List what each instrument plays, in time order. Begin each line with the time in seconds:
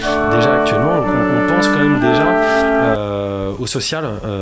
0.00 bassoon D3, clarinet A3, oboe F#4, flute D5
1.01 bassoon F#3, clarinet D4, oboe A4
1.52 bassoon G3
1.99 bassoon A3, oboe G4, flute E5
2.48 clarinet C#4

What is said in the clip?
déjà actuellement. On, on pense quand même déjà au social